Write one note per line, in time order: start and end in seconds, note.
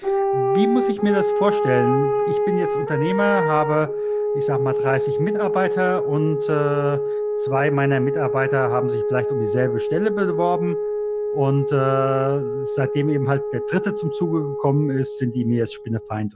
0.02 0.97 G4
0.97 2.87 G#4
2.87 3.82 A#4
3.84 16.19 G#4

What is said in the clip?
Wie muss ich mir das vorstellen? Ich bin jetzt Unternehmer, habe ich sag mal, 30 Mitarbeiter und äh, zwei meiner Mitarbeiter haben sich vielleicht um dieselbe Stelle beworben. Und äh, seitdem eben halt der dritte zum Zuge gekommen ist, sind die mir jetzt Spinnefeind.